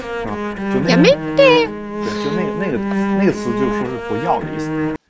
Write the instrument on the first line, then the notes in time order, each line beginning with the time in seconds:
cello
0.00 A#3
0.29 G#3
0.57 G3
0.83 F3
1.10 D#3
1.66 G#3
2.74 G3
3.33 G#3
3.86 A#3
4.42 D#3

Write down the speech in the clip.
是吧？就那个 Yamete 对，就那个那个那个词，就说是不要的意思嘛。